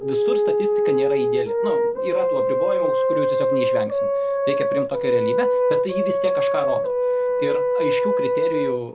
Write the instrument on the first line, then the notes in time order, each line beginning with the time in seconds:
horn
0.00 G#4
1.46 A#4
1.95 C5
3.89 C#5
4.91 B4
5.88 C#5
6.84 B4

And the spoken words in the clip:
Visur statistika nėra ideali. Nu, yra tų apribojimų, kurių tiesiog neišvengsim. Reikia priimti tokią realybę, bet tai ji vis tiek kažką rodo. Ir aiškių kriterijų